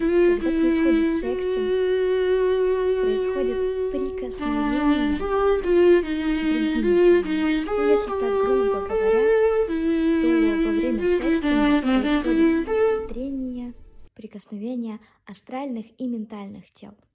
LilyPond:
\new Staff \with { instrumentName = "viola" } { \time 4/4 \tempo 4 = 147 f'4 e'2 fis'4~ | fis'1~ | fis'2~ fis'8. d'4~ d'16~ | d'8. g'4 f'4 dis'4~ dis'16~ |
dis'8. f'4 dis'4 gis'4 g'16~ | g'4.~ g'16 a'2 e'16~ | e'2. f'8 e'8 | d'4 c'8 d'8 e'4 a'4 | }